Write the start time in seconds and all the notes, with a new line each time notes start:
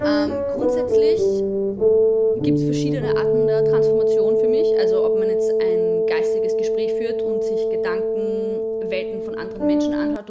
0.00 D4
0.28 C#4
0.61 B3
0.89 A3
1.17 G3
1.79 A3
2.39 D3
3.00 A3
9.59 D4